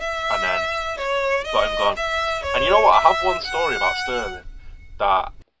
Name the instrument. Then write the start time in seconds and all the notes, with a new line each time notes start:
violin
0.00 E5
0.97 C#5
1.44 D#5
1.96 E5
2.42 C#5
2.92 E5
3.44 F#5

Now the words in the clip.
and then got him gone. And you know what? I have one story about Sterling that